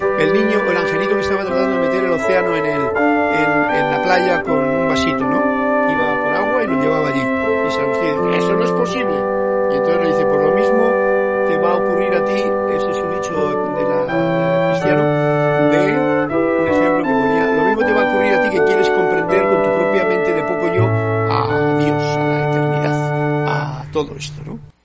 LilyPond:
<<
  \new Staff \with { instrumentName = "trumpet" } { \time 4/4 \tempo 4 = 81 d''2 e''2 | f''4 g''4 e''4 d''4~ | d''4 e''2 d''4~ | d''1~ |
d''2. g''4 | fis''2 e''4 a''4 | g''4 fis''4 e''2~ | e''4 fis''2. | }
  \new Staff \with { instrumentName = "horn" } { \time 4/4 b'2 c''4 a'4~ | a'4 g'2.~ | g'2 a'2 | g'1~ |
g'2 a'8 b'8 cis''4 | d''4. c''8 b'4 a'4 | b'4 fis'4 b'4 a'4~ | a'1 | }
  \new Staff \with { instrumentName = "trombone" } { \time 4/4 g'2. e'4 | d'2 c'4 d'4~ | d'4 c'2. | b1~ |
b2 d'4 e'4 | a'2 g'8 fis'8 e'4 | d'1 | cis'4 d'2. | }
  \new Staff \with { instrumentName = "tuba" } { \time 4/4 g2 c'4 cis'4 | d'4 b4 c'2 | b4 c'4 a4 f4 | g1~ |
g2 fis4 e4 | d4 d'4 e'8 d'8 c'4 | b4 a4 g4 a4 | a,4 d2. | }
>>